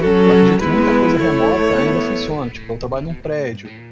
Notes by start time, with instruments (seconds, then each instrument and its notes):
0.00 cello F#3, viola C#4, violin F#4 A4
0.58 cello G#3, viola B3, violin E4 B4
1.19 cello A3, viola A3, violin C#5
1.74 viola B3